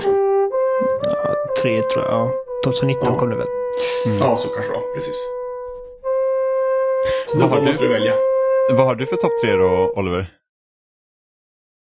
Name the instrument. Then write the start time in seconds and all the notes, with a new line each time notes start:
horn
0.02 G4
0.51 C5
0.99 D5
1.48 C5
2.46 B4
6.02 C5
7.27 A#4
7.50 A4
7.76 B4
7.98 C5
8.99 A#4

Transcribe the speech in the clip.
sedan? Ja, tre tror jag. Ja. 2019 Ja. kom det väl. Mm. Ja, så kanske det var. Precis. Så Vad då har måste du? välja. Vad har du för topp tre då, Oliver?